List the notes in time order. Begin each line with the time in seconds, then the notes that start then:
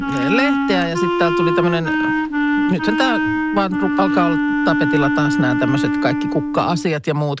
0.00 C#4
0.92 F4
1.81 D#4
2.29 D4
2.76 D#4
3.68 D4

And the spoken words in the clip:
lehteä ja sitten täällä tuli tämmöinen, nythän tämä vaan alkaa olla tapetilla taas nämä tämmöiset kaikki kukka-asiat ja muut.